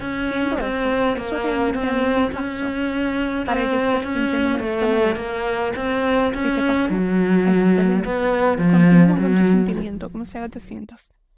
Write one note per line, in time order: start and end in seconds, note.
0.00 0.57 C#4
0.60 1.17 C4
1.17 1.74 A#3
1.74 2.31 C4
2.31 3.46 C#4
3.46 4.03 C4
4.03 4.59 C#4
4.59 5.15 A3
5.15 5.72 A#3
5.76 6.33 C4
6.33 6.89 C#4
6.89 8.03 F#3
8.04 8.57 B3
8.57 9.15 F3
9.18 9.75 F#3